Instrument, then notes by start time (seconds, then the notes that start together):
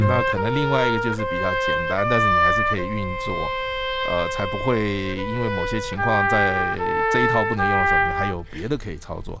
oboe
0.00 C5
0.36 A#4
1.18 C5
1.96 D5
2.77 C5
5.16 B4
5.96 G4
6.78 A4
7.57 G4